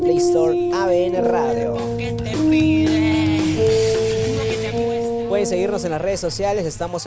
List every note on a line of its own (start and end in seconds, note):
0.00 1.16 F4
1.16 2.33 A#3
2.34 3.52 D#4
3.55 4.71 A3
4.71 5.88 A#3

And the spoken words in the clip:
Play Store ABN Radio. Pueden seguirnos en las redes sociales, estamos